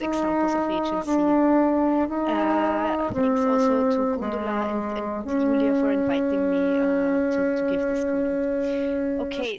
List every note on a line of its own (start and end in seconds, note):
0.00 1.05 D#4
1.05 2.09 D4
2.09 3.12 D#4
3.12 4.18 C4
4.20 5.24 G#3
5.24 9.45 C#4